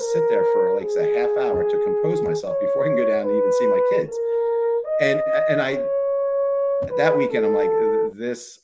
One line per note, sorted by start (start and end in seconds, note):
0.00 0.81 A#4
0.81 2.43 G#4
2.43 3.22 C#5
3.22 4.04 B4
4.08 4.84 A#4
4.84 5.65 D#5
5.68 6.89 C#5
6.89 7.30 B4
7.30 8.11 A4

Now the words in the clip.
sit there for like a half hour to compose myself before I can go down and even see my kids. And, and I, that weekend, I'm like, this,